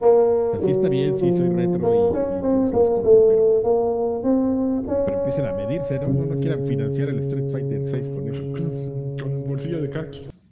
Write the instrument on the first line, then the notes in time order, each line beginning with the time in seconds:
tuba
0.01 A#3
0.61 F#3
1.20 F3
1.83 A#3
2.13 C#4
2.42 C4
2.72 A#3
3.04 A3
3.63 A#3
4.23 C4
4.87 C#4
6.06 C#3